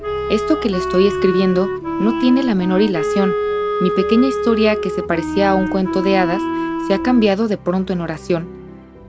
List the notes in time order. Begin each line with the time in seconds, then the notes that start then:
0.00 G#4
0.69 F#4
1.81 E4
2.56 D#4
2.91 G#4
5.09 D#4
5.81 E4